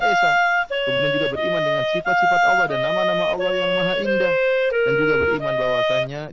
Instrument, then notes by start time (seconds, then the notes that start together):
clarinet
0.00 F5
0.70 C#5
1.35 D#5
2.04 F5
2.68 D#5
3.38 C#5
4.04 C5
4.71 A#4
5.39 D#5